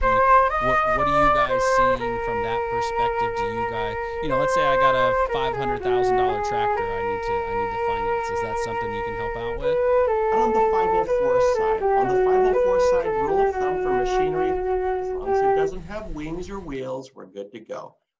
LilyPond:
\new Staff \with { instrumentName = "flute" } { \time 4/4 \tempo 4 = 122 c''4 dis''4 d''4 c''4 | ais'1~ | ais'8. c''2 ais'8 gis'8 fis'16~ | fis'8. gis'4 ais'2~ ais'16~ |
ais'2.~ ais'8 b'8~ | b'8 a'2 b'4 a'8 | g'8 fis'4 b'4 a'8 g'8 fis'8~ | fis'2. g'4 | }